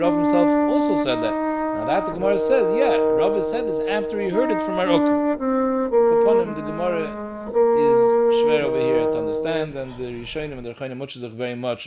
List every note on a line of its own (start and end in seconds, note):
0.00 1.07 D4
1.07 2.14 D#4
2.19 4.30 D#3
4.30 4.84 D#4
4.84 5.37 D4
5.38 5.90 C4
5.90 6.43 A#3
6.44 7.51 G#3
7.52 8.60 A#3
8.60 9.67 D#3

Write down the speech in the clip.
Rava himself also said that. And on that the Gemara says, yeah, Rabbi said this after he heard it from our Ukva. Upon him, the Gemara is schwer over here to understand, and the Rishonim and the Rechonim Mutchazach very much